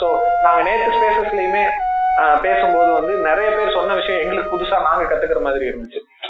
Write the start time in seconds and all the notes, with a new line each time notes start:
0.00 F5
0.61 A#5
1.23 G#5
1.77 F#5
2.44 F5
3.00 D#5